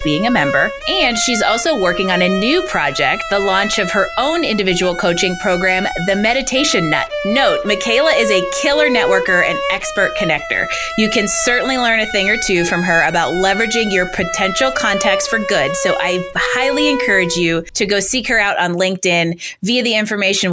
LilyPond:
\new Staff \with { instrumentName = "violin" } { \time 4/4 \tempo 4 = 110 cis''4. dis''8 f''4 dis''4~ | dis''4 e''2.~ | e''8 fis''16 g''16 fis''2. | e''4 d''4 cis''2 |
b'4 cis''4 dis''4 e''4~ | e''2 fis''4 gis''4 | fis''2 e''4 d''4 | cis''2 b'2 | }